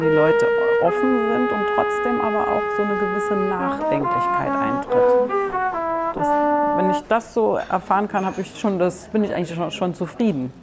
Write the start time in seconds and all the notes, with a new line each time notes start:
0.00 A#4
0.87 G#4
3.58 C#4
3.79 D#4
4.03 F4
4.43 C#4
4.89 B3
5.29 G4
5.52 F#4
5.73 E4
6.18 D4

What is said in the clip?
die Leute offen sind und trotzdem aber auch so eine gewisse Nachdenklichkeit eintritt. Das, wenn ich das so erfahren kann, ich schon das, bin ich eigentlich schon, schon zufrieden.